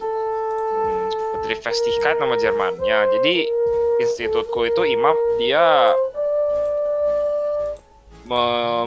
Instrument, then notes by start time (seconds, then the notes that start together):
horn
0.00 A4
1.67 A#4
2.78 C5
3.35 A#4
4.21 A4
4.45 A#4
5.54 C5
6.14 D5